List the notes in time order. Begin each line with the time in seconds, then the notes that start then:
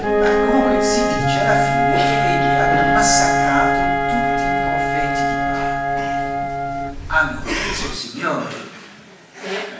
0.00 G#3 C4 G#4 D#5
1.18 C#3 C#4 F5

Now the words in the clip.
ma comunque si dice alla fine che Elia abbia massacrato tutti i profeti di Baal. Hanno ucciso il Signore.